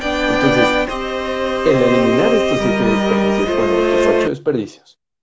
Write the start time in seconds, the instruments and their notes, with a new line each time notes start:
0.00 cello B3, viola D4, violin D5 G5
0.85 cello C4, viola G4, violin C5 D#5
2.59 cello G3, violin A#4
3.45 cello A3, viola F4, violin C5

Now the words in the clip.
Entonces, el eliminar estos siete desperdicios, bueno, estos ocho desperdicios,